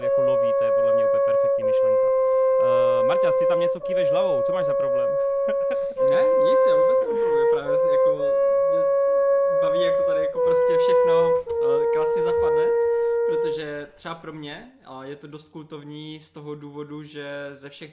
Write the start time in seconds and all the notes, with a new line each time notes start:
0.00 C#5
1.61 C5
3.80 C#5
5.96 C5
7.05 A#4
7.64 C5
8.17 C#5
10.33 B4
11.46 A#4